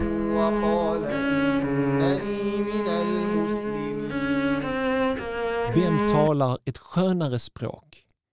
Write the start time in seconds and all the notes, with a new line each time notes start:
0.00 G#3
1.11 C#4
1.62 C#3
2.20 G#3
4.10 C#4
4.62 C4
5.18 A#3
5.72 G#3